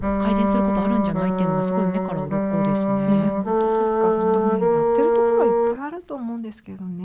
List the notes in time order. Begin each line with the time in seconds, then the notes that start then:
0.01 G3
1.13 F#3
2.29 G3
3.44 A3
4.59 A#3